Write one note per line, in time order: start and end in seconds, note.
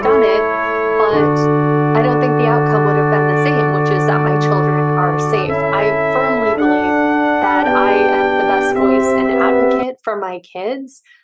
0.00 1.11 A3
0.00 1.09 E4
0.00 7.66 A4
0.00 1.11 C#5
1.11 5.47 D3
1.11 5.47 F#4
1.11 5.48 D5
5.47 6.55 C#4
5.47 6.57 E4
5.47 6.57 E5
6.55 7.64 D4
6.55 8.75 D4
6.55 7.65 F#5
7.65 8.74 B3
7.65 9.83 G4
7.65 8.74 G5
8.75 9.29 C4
8.75 9.83 C4
8.75 9.83 E5
9.29 9.83 B3